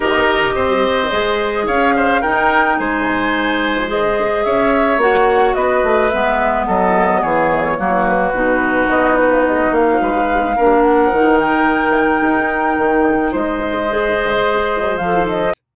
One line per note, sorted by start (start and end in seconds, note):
0.00 0.54 D#4
0.00 1.07 G4
0.00 0.55 A#4
0.00 1.67 D#5
0.55 1.11 C4
0.55 1.66 C5
1.11 1.67 G#3
1.11 2.22 G#4
1.66 2.23 C#4
1.66 1.94 C#5
1.66 2.22 F5
1.96 2.21 C5
2.21 3.86 D#4
2.21 2.79 D#4
2.21 2.77 A#4
2.21 2.77 G5
2.77 4.45 G#3
2.77 4.44 C5
2.77 3.88 G#5
3.86 4.98 G#4
3.86 4.44 D#5
4.44 4.97 C#4
4.44 5.55 C#5
4.44 4.99 E5
4.97 5.52 A#3
4.97 6.11 F#4
4.97 5.54 F#5
5.54 5.82 B3
5.54 6.67 B4
5.54 6.09 D#5
5.83 6.11 A3
6.09 6.68 G#3
6.09 7.77 B3
6.09 6.64 E5
6.67 7.23 F#3
6.67 7.21 A4
6.67 7.22 D#5
7.21 7.79 E3
7.21 7.77 G#4
7.21 8.06 C#5
7.77 8.33 F#3
7.77 8.32 A#3
7.77 10.01 F#4
8.08 8.89 B4
8.33 8.88 B2
8.33 10.56 D#4
8.88 9.71 B3
8.88 9.16 D#5
9.16 9.44 B4
9.46 9.73 D#5
9.71 9.99 A#3
9.71 10.82 F5
10.01 10.56 G#3
10.01 10.56 B4
10.56 11.12 A#3
10.56 11.13 D4
10.56 13.31 A#4
10.82 11.37 F#5
11.12 12.21 D#3
11.12 13.89 D#4
11.40 13.35 G5
12.21 12.76 D#4
12.77 13.33 D#3
13.31 14.99 G#3
13.31 15.53 C5
13.31 14.97 D#5
13.89 15.00 G#4
14.97 15.53 F3
14.97 15.25 F5
15.04 15.53 A4
15.28 15.53 D#5